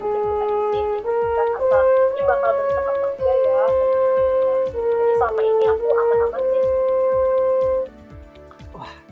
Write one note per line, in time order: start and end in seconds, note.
0.00 1.04 G#4
1.04 1.57 A#4
1.59 2.11 C5
2.11 3.16 C#5
3.18 4.74 C5
4.74 5.26 A#4
5.27 5.79 A4
5.79 6.32 A#4
6.34 7.89 C5